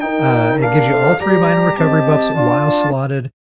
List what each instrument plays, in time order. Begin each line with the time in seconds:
0.00 trombone D#4, tuba D#4, horn A#4, trumpet G5
0.60 tuba A#3, trombone D4, trumpet F5
0.89 tuba A3, horn C5
1.19 tuba G3, trombone G4, horn D5, trumpet A#5
1.76 tuba C4, horn D#5, trumpet A5
2.34 tuba D4, trombone F4, horn D5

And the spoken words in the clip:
Uh, it gives you all three minor recovery buffs while slotted.